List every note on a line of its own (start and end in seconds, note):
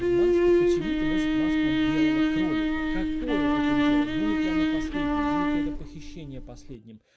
0.00 0.81 F4
0.81 3.27 D#4
3.27 4.06 D4
4.06 4.88 D#4
4.92 5.75 D4